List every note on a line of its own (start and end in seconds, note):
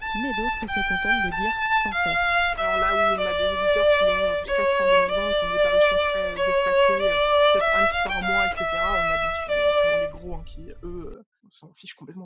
0.00 0.63 A5
0.67 1.30 G5
1.31 1.91 A5
1.91 2.55 F5
2.57 3.18 E5
3.18 4.44 D5
4.47 5.09 C#5
5.09 6.35 D5
6.36 6.99 C#5
6.99 7.60 D5
7.60 7.92 E5
7.92 8.08 F5
8.08 8.22 G5
8.22 8.53 F5
8.56 9.48 E5
9.48 10.11 D5